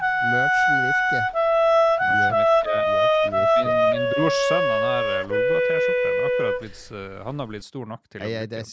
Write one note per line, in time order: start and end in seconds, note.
0.00 1.32 F#5
1.32 1.98 E5
1.98 2.30 F#5
2.30 2.63 E5
2.64 3.30 D#5
3.30 3.63 E5
3.63 3.93 D#5
3.93 5.25 C#5
5.30 6.61 B4